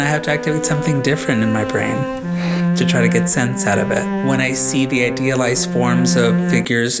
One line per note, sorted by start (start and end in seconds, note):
0.00 1.11 B3
1.11 2.22 C4
2.22 3.32 F3
3.32 4.43 G3
4.43 5.55 C3
5.55 6.65 F3